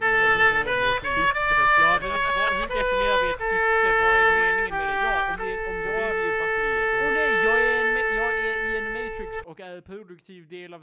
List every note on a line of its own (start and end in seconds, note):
0.00 0.65 A4
0.65 0.99 B4
1.03 1.34 C#5
1.34 2.00 D5
2.00 2.68 C#5
2.69 3.36 B4
3.39 4.70 A4
4.70 5.37 G4
5.38 9.43 A4